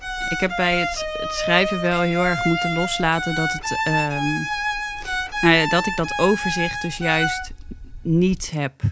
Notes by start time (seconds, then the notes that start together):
0.00 F#5
0.49 F5
0.96 D#5
1.91 F5
3.12 F#5
3.62 A5
4.09 G#5
5.04 F#5
5.31 G#5
5.53 A5
6.03 G#5
6.99 F#5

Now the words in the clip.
ik heb bij het, het, schrijven wel heel erg moeten loslaten dat, het, um, nou ja, dat ik dat overzicht dus juist niet heb.